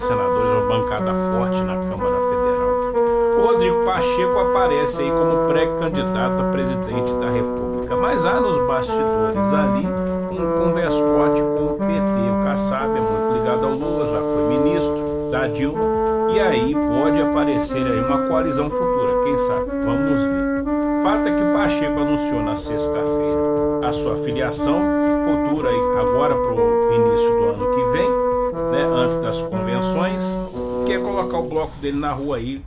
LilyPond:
\new Staff \with { instrumentName = "bassoon" } { \time 4/4 \tempo 4 = 61 b4 fis4 b4 ais4 | b4 e4 fis4 b,4 | b4 a8 g8 fis8 e8 d4 | g4 a4 d2 |
a4 d'4 c'4 b4 | cis'4 d'2 d4~ | d4 d'4 b4 ais4 | b4 e4 fis4 b,4 | }